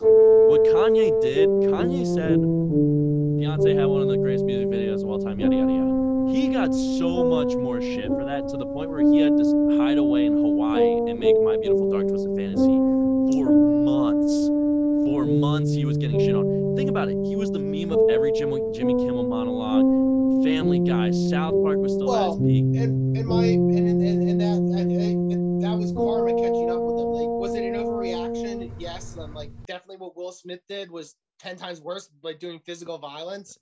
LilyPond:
\new Staff \with { instrumentName = "tuba" } { \time 4/4 \tempo 4 = 67 a4. g8 f8 e8 d4 | g2 c'2 | b4 cis'4 d'2 | ais8 a8 g4 c'4 d'4~ |
d'4 d4 g2 | a4 b4 c'4 f4 | g4 c4 f2~ | f4 ais2. | }